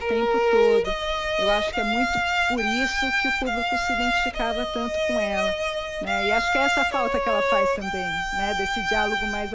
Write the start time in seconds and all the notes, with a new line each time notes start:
0.00 A#4
0.84 D#5
1.72 F5
2.57 G5
3.46 F5
4.34 D#5
6.06 F5
6.91 C#5
7.81 G5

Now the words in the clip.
tempo todo. Eu acho que é muito por isso que o público se identificava tanto com ela. Né? E acho que é essa falta que ela faz também, né? desse diálogo mais